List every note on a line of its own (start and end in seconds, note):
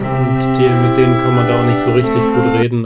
0.00 0.67 C3
0.00 0.67 C4
0.00 1.98 G4
0.00 2.32 E5
0.68 1.32 C4
0.68 1.34 E4
1.32 1.98 B3
1.32 1.98 D4
1.98 2.63 A3
1.98 2.63 C4
1.98 2.63 A4
2.32 2.63 F5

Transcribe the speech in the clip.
Und die, mit denen kann man da auch nicht so richtig gut reden.